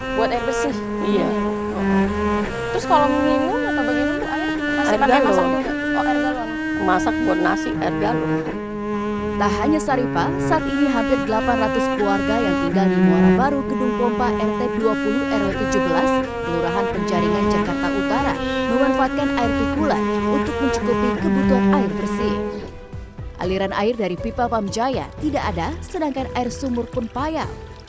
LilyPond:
\new Staff \with { instrumentName = "cello" } { \time 4/4 \tempo 4 = 85 c'8 ais8 gis4. g8 gis8 ais8 | c'4 d'4 dis'8 d'8 c'4 | d'4 dis'2 dis4 | gis2 cis4 cis'4 |
c'4 cis'4 fis4 gis4~ | gis4 cis'4 c'4 ais4 | gis4 cis'4 c'4 cis'4 | gis4 ais8 gis8 g4 gis4 | }